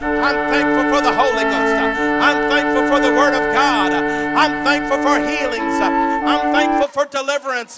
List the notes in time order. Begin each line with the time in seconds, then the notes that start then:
0.00 D3 D4 A4 F#5
1.29 A3 C#4 E5
1.93 D3 D4 F#5
4.89 D4
5.55 C#4 E4 A5
6.20 D4 F#5
6.51 E4 G5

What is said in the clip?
I'm thankful for the Holy Ghost. I'm thankful for the Word of God. I'm thankful for healings. I'm thankful for deliverance.